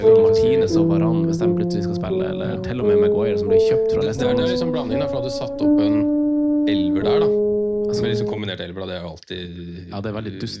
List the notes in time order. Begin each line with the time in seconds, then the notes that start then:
0.01 A3
0.69 E3
1.39 F3
2.08 F#3
2.80 G#3
3.46 A3
4.19 B3
4.90 C#4
5.59 D4
7.00 G#3